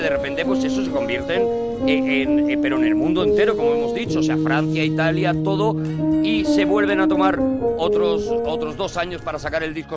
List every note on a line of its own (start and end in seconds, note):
0.00 0.43 C#4
0.43 0.88 C4
0.90 1.33 C#4
1.33 1.79 A#3
1.79 2.25 C4
2.25 2.70 D4
2.70 3.15 D#4
3.19 3.58 G#3
3.58 4.04 A#3
4.05 5.98 D#3
5.98 6.43 D#4
6.44 6.89 D4
6.89 7.10 D#4
7.10 7.32 D4
7.36 7.59 C4
7.60 7.82 A#3
7.82 8.26 G#3
8.26 8.71 A#3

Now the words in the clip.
de repente, pues eso se convierten en, en- eh, pero en el mundo entero, como hemos dicho, o sea, Francia, Italia, todo, y se vuelven a tomar otros otros dos años para sacar el disco